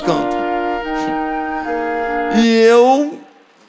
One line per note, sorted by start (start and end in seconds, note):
0.00 0.81 D4
0.00 0.81 F4
0.00 1.63 A#4
0.00 0.83 F5
0.81 2.02 D#4
0.81 1.65 D#4
0.81 1.64 G5
1.64 2.44 A#3
1.64 2.44 G#4
1.64 2.44 F5
2.05 2.44 D4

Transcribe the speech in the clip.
Campos. E eu